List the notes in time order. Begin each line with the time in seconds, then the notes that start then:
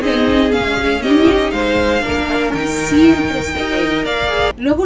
0.00 C4 D#4 G#4 D#5
0.51 C#4 F5
1.02 D#4 G4 D#5
1.50 G#3 C5 F5
2.01 A#3 D4 A#4
2.53 D#3 D#4 G5
3.54 D#4 A#4 D#5
4.05 A#3 D5 F5
4.28 G#4